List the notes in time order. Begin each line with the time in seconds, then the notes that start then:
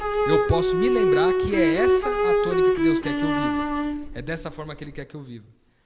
0.00 G#4
0.50 F#4
1.52 E4
1.75 F#4
2.01 G#4
2.50 F#4
2.77 E4
3.03 D4